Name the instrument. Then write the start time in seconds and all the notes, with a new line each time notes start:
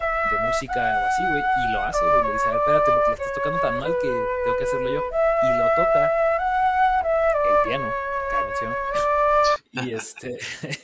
flute
0.00 E5
0.67 F#5
1.93 D5
2.22 C#5
2.51 D5
3.18 C#5
3.83 B4
5.11 E5
6.38 F#5
7.02 E5
7.33 D5
7.65 C#5
8.92 D5